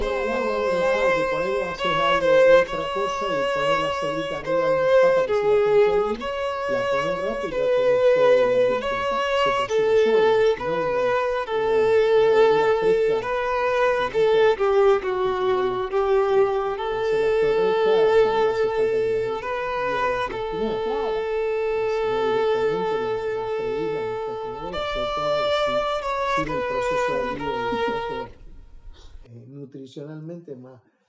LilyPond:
\new Staff \with { instrumentName = "violin" } { \time 4/4 \tempo 4 = 68 c''2 cis''8 c''8 cis''4~ | cis''4 c''4 gis'4 cis''4~ | cis''8 b'4. cis''4 a'4 | b'4 a'2 b'4 |
a'8 g'8 fis'4 g'4 a'4~ | a'2 b'4 a'4~ | a'1 | d''4. cis''8 b'4 ais'4 | }